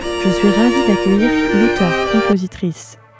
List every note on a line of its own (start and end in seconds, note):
0.00 1.17 A#3
0.00 1.19 F4
0.00 1.18 D5
0.00 1.18 A#5
1.17 1.46 D#4
1.17 1.47 D#4
1.17 1.76 A#4
1.17 2.33 G5
1.47 1.77 D4
1.47 1.77 F4
1.76 2.06 C4
1.76 2.33 G4
1.76 2.06 D#5
2.06 2.33 A#3
2.06 2.33 D5